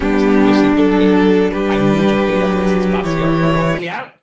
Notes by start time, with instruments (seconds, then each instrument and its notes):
0.00 cello G3, viola B3, violin D4 G4
0.76 cello F#3, viola D4, violin A4
1.51 cello G3, violin G4 B4
2.27 cello F#3
3.03 cello E3, viola E4, violin C#5